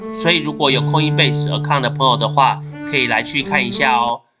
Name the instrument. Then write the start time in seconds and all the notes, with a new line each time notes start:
double bass
0.00 A3
0.68 D3
2.71 D4
3.42 G3
3.74 A3